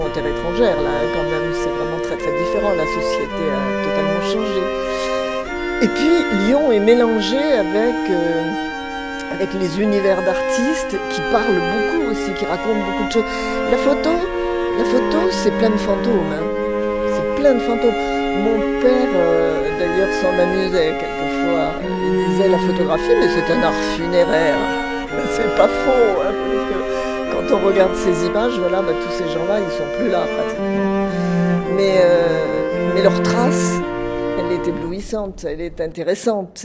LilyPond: <<
  \new Staff \with { instrumentName = "violin" } { \time 4/4 \tempo 4 = 55 d''2 c''4 d''4 | dis''4 f''4 g''2~ | g''4 gis''4 g''4 f''4~ | f''4 cis''2 c''4 |
f''4 cis''4 gis''4 f''4 | ais''4 gis''4 fis''4 f''4 | dis''2 d''2~ | d''4 c''2 ais'4 | }
  \new Staff \with { instrumentName = "violin" } { \time 4/4 ais'2 c''4 b'4 | c''4 ais'2.~ | ais'4 c''4 gis'4. ais'8 | c''4 ais'2 gis'4~ |
gis'1 | ais'4 b'4 ais'4 gis'8 g'8~ | g'4 f'2. | g'2 f'2 | }
  \new Staff \with { instrumentName = "viola" } { \time 4/4 f'2. g'4~ | g'4 f'4 dis'2~ | dis'2. cis'4 | c'4 f'4 dis'2 |
cis'2 dis'4 cis'4 | fis'4 f'8 dis'8 cis'4 d'4 | c'2 ais2~ | ais2 a4 d'4 | }
  \new Staff \with { instrumentName = "cello" } { \time 4/4 ais,4 ais4 a4 g4 | c'4 d'4 dis'2 | cis'4 c'2 cis'4 | a4 ais8 gis8 g4 gis4 |
cis'2 c'4 cis'4 | fis4 gis4 ais4 b4 | c'4 a4 ais4. a8 | g8 f8 dis4 f4 ais,4 | }
>>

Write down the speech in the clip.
en terre étrangère, là hein, quand même, c'est vraiment très très différent, la société a totalement changé. Et puis Lyon est mélangé avec... Euh, avec les univers d'artistes qui parlent beaucoup aussi, qui racontent beaucoup de choses. La photo, la photo, c'est plein de fantômes. Hein. C'est plein de fantômes. Mon père, euh, d'ailleurs, s'en amusait quelquefois. Il disait la photographie, mais c'est un art funéraire. c'est pas faux, hein, parce que quand on regarde ces images, voilà, bah, tous ces gens-là, ils sont plus là pratiquement. Euh, mais leur trace, elle est éblouissante, elle est intéressante,